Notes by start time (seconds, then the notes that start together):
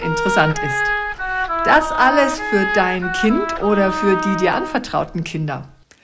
0.00 A#4
0.54 G#4
1.18 F#4
1.47 E4
1.78 D#4
2.37 G#4
3.01 F#4
3.28 E4
3.61 D#4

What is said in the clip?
interessant ist. Das alles für dein Kind oder für die dir anvertrauten Kinder.